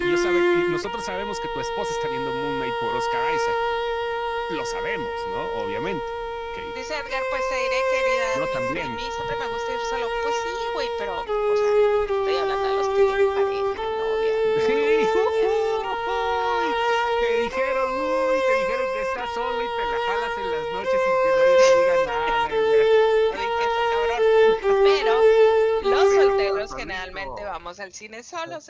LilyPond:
\new Staff \with { instrumentName = "violin" } { \time 4/4 \tempo 4 = 72 f'4 ais'2.~ | ais'1~ | ais'8 c''2 ais'4.~ | ais'4. gis'4 g'4.~ |
g'8 a'2~ a'8 ais'4~ | ais'4 c''2 ais'4~ | ais'4 c''4. ais'8 a'4 | ais'4 a'8 g'8 a'4 g'4 | }